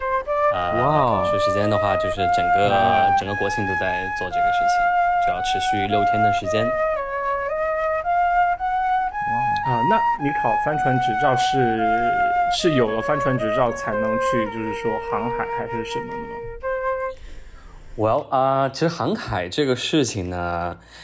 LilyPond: \new Staff \with { instrumentName = "flute" } { \time 4/4 \tempo 4 = 112 c''8 d''8 dis''4 d''4 dis''4 | f''4 g''4 gis''2 | f''2 fis''4 f''4 | dis''4 cis''4 dis''4 f''4 |
fis''4 gis''4 ais''4 gis''4 | fis''2 f''4. dis''8 | cis''4 dis''8 cis''8 c''4 ais'4~ | ais'2. c''4 | }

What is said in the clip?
啊、哇哦考试时间的话，就是整个、嗯整个国庆都在做这个事情，就要持续六天的时间。哇，啊，那你考帆船执照是是有了帆船执照才能去，就是说航海还是什么的吗？我要啊、其实航海这个事情呢，